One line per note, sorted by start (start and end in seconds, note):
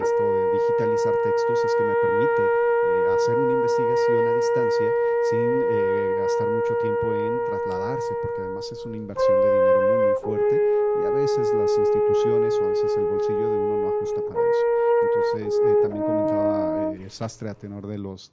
0.00 9.13 A#4
9.15 10.21 C5
10.23 14.34 G#4
14.34 15.40 A#4
15.41 15.90 G#4
15.90 16.96 D#4